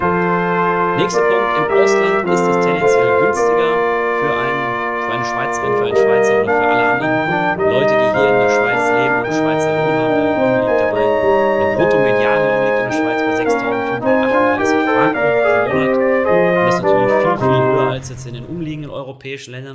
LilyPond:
<<
  \new Staff \with { instrumentName = "trumpet" } { \time 4/4 \tempo 4 = 107 c''2 d''4 e''4 | f''2 d''2~ | d''2~ d''8 dis''4 f''8~ | f''8 g''4 dis''4 f''4.~ |
f''8 g''2~ g''8 gis''8 ais''8~ | ais''4 gis''2 g''4 | f''8 g''8 gis''4 g''4 f''4 | dis''8 d''8 dis''4 d''4 c''4 | }
  \new Staff \with { instrumentName = "horn" } { \time 4/4 a'2 ais'2 | a'4 c''4 ais'2~ | ais'1~ | ais'2~ ais'8 c''4 ais'8~ |
ais'2~ ais'8 c''4 cis''8~ | cis''4 c''2 ais'4~ | ais'4 c''4 ais'8 c''8 d''4 | c''2 b'4 g'4 | }
  \new Staff \with { instrumentName = "trombone" } { \time 4/4 f'2. g'4 | c'4 f'2.~ | f'2~ f'8 ais4 d'8~ | d'8 dis'8 d'8 dis'2 d'8~ |
d'8 dis'2.~ dis'8~ | dis'1 | cis'4 dis'8 f'8 g'8 a'8 ais'8 gis'8 | g'4 gis'8 f'8 d'8 dis'16 f'16 dis'4 | }
  \new Staff \with { instrumentName = "tuba" } { \time 4/4 f2 ais4 g4 | f4 a4 ais2~ | ais2 gis8 g4 ais8~ | ais8 dis8 f8 g4 gis4 ais8~ |
ais8 dis4 dis'8 d'8 c'8 ais8 gis8 | g4 gis2 dis'4 | ais4 c'8 d'8 dis'4 ais4 | c'4 f4 g4 c4 | }
>>